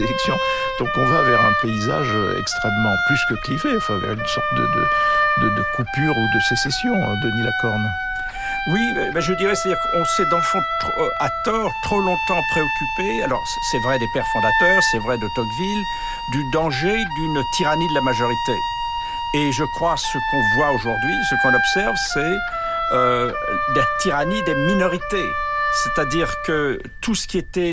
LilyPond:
\new Staff \with { instrumentName = "oboe" } { \time 4/4 \tempo 4 = 72 c''4 d''4 dis''4 f''4 | dis''4 d''2 g''4 | fis''2 g''4 e''4~ | e''2 a''2 |
ais''4 a''4 ais''2 | g''8 ais''2.~ ais''8 | a''4 g''4. f''8 e''4 | d''4 c''4 d''2 | }